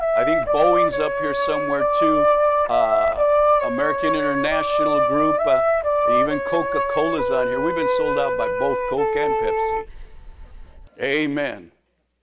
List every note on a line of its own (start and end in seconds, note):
0.00 0.45 E5
0.46 0.90 D5
0.91 1.78 C#5
1.78 2.68 D5
2.70 3.15 E5
3.16 3.59 D5
3.59 4.49 C#5
4.49 5.38 D5
5.38 5.83 E5
5.83 6.28 D5
6.28 7.17 C#5
7.17 8.96 B4
8.97 9.86 A4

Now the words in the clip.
I think Boeing's up here somewhere too. Uh, American International Group, uh, even Coca Cola's on here. We've been sold out by both Coke and Pepsi. Amen.